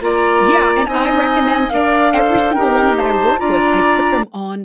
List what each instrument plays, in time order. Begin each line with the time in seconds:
0.00 bassoon A#3, clarinet F4, oboe D5, flute A#5
0.86 bassoon C4, clarinet D#4, oboe D#5, flute G#5
1.69 bassoon D4, clarinet A#4, oboe D5, flute F5
2.13 clarinet A4, oboe C5
2.51 bassoon D#4, clarinet G4, oboe A#4, flute G5
2.97 oboe C5, flute A5
3.38 bassoon D4, clarinet F4, oboe D5, flute A#5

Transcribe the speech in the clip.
Yeah. And I recommend to every single woman that I work with, I put them on